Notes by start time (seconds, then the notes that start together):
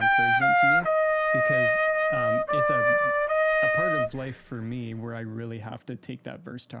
0.00 G5
0.40 F5
0.84 D#5
2.47 D5
3.28 D#5